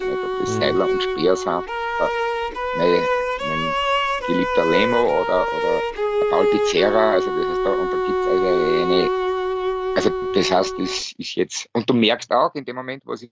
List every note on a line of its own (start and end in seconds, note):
0.00 1.67 F#4
1.67 2.51 A#4
2.54 3.38 B4
3.38 4.20 C#5
4.20 5.05 B4
5.08 5.93 A#4
5.96 6.76 G#4
6.76 10.99 F#4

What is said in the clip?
Nicht? Ob das Mhm. Seiler und Speer sind, oder mein, mein geliebter Lemo oder, oder der Paul Pizzerra, also das heißt, da, und da gibt's also eine, also das heißt, das ist jetzt, und du merkst auch in dem Moment, wo sich